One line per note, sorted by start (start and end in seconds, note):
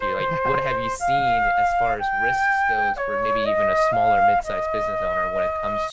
0.00 0.98 C5
0.99 1.97 F5
1.98 2.96 G5
2.96 3.45 C#5
3.45 3.92 D#5
3.92 4.41 F5
4.44 5.90 D#5